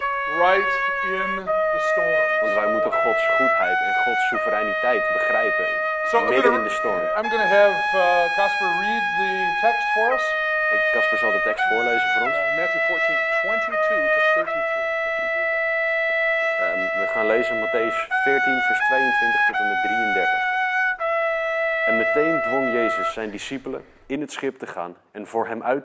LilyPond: \new Staff \with { instrumentName = "trumpet" } { \time 4/4 \tempo 4 = 83 cis''2 dis''2 | e''4 fis''4 dis''2~ | dis''2 gis''2~ | gis''2 dis''2 |
fis''4 e''2 dis''4 | e''1~ | e''4 fis''4 gis''4 fis''4~ | fis''4 e''2. | }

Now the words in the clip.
right in the storms. Want wij moeten. Gods goedheid en Gods soevereiniteit begrijpen. So midden gonna, in de storm. I'm going to have uh, Casper read the text for us. Ik- Casper zal de tekst voorlezen voor ons. Uh, Matthew 14, 22 to 33, if you read that, please. Ehm, we gaan lezen Matthäus 14, vers 22 tot en met 33. En meteen dwong Jezus zijn discipelen in het schip te gaan en voor hem uit